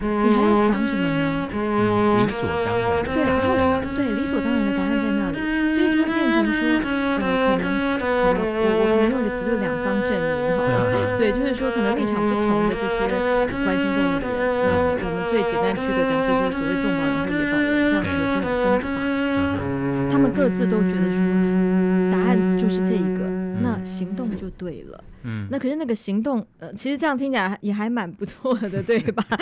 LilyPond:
\new Staff \with { instrumentName = "cello" } { \time 4/4 \tempo 4 = 79 gis4 cis'4 gis4 ais4 | c'4 cis'2 dis'4 | e'8 dis'8 cis'8 c'8 cis'8 b8 a4 | b2.~ b16 ais8 gis16~ |
gis8. ais8 b8 cis'4 b4 ais16~ | ais8. c'4 cis'4 d'4 cis'16~ | cis'16 b8 cis'4 cis4 fis4~ fis16~ | fis1 | }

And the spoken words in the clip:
你还要想什么呢？嗯，理所当然的答案在那里。对，理所当然的答案在那里，所以就会变成说，呃，可能好吧，我我可能用一个词，就是两方阵营，好了， 对，就是说可能立场不同的这些关心动物的人，那我们最简单区隔假设就是所谓动保人或野保人这样子的这种分法，嗯哼，他们各自都觉得说答案就是这一个，那行动就对了。嗯，那可是那个行动，呃，其实这样听起来也还蛮不错的， 对吧？